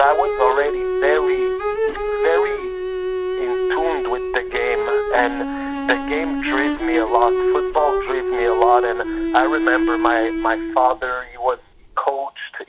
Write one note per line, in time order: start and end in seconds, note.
0.00 0.65 G#4
0.65 1.59 F#4
1.59 1.75 G#4
1.75 1.91 A4
1.94 2.57 G#4
2.57 4.50 F#4
4.51 5.15 G#4
5.15 6.44 C#4
6.44 6.76 D4
6.79 7.06 E4
7.06 7.71 F#4
7.74 8.07 G4
8.07 9.03 F#4
9.03 10.96 E4